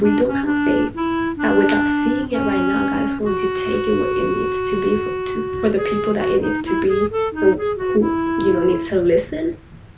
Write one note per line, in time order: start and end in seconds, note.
0.00 0.23 D4
0.25 0.44 C#4
0.44 0.90 D4
0.94 1.35 E4
1.35 2.27 D4
2.30 3.22 C#4
3.22 5.74 F#4
5.75 6.17 G#4
6.17 6.39 F#4
6.39 6.62 D#4
6.63 6.86 E4
6.86 7.09 G#4
7.10 7.32 A4
7.32 7.55 D#4
7.56 7.76 G#4
7.76 7.99 F#4
7.99 8.91 E4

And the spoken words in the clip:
we don't have faith, that without seeing it right now, God is going to take it where it needs to be for, to, for the people that it needs to be and who, you know, needs to listen.